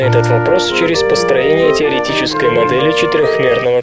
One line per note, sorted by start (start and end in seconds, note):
0.00 0.44 A#2
0.00 0.69 D4
0.00 0.93 F4
0.00 0.92 A#4
0.44 0.66 A#3
0.66 0.89 G#3
0.66 0.91 C4
0.91 1.16 G3
0.91 1.59 A#3
0.91 1.14 A#4
0.91 1.36 D5
1.14 1.37 F3
1.14 1.36 G#4
1.36 1.59 G3
1.36 1.81 G4
1.36 1.82 D#5
1.59 1.85 A3
1.59 1.82 C4
1.81 2.08 A#3
1.81 2.06 D4
1.81 2.04 F4
1.81 2.28 D5
2.05 2.50 D#3
2.05 2.29 D#4
2.05 2.28 G4
2.30 3.21 F4
2.30 2.74 A4
2.30 2.77 C5
2.50 2.62 F3
2.62 2.74 D3
2.74 3.20 A#3
2.74 3.64 A#4
2.74 3.21 D5
3.20 3.42 A3
3.20 3.64 G4
3.20 3.64 D#5
3.42 3.64 G3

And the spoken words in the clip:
этот вопрос через построение теоретической модели четырехмерного